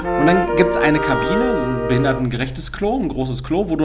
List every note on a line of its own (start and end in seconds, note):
0.00 0.44 F3
0.00 0.91 F4
0.00 0.46 A4
0.00 0.46 F5
0.45 0.90 A#3
0.45 2.24 A#4
0.45 0.91 D5
0.91 2.24 D#3
0.91 2.25 G4
0.91 2.25 D#5